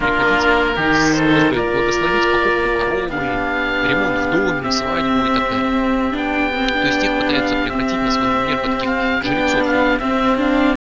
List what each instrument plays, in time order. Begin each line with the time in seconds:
0.00 cello A#3, viola D4, oboe F4 A#4
0.75 cello D#3, viola D#4, oboe G4
1.12 oboe A4 C5
1.52 cello A#3, viola F4, oboe A#4 D5
3.07 cello B3, viola D4, oboe G4 F5
4.62 viola C4, cello C4, oboe E5
6.12 cello B3, viola D4, oboe G5
6.53 viola C4
6.73 viola D4
7.32 oboe F5
7.68 cello C4, viola C4, oboe E5
8.85 oboe F5
9.22 cello B3, viola D4, oboe G5
9.65 oboe F5
9.99 cello C4, viola C4, oboe E5
10.37 viola D4, oboe F5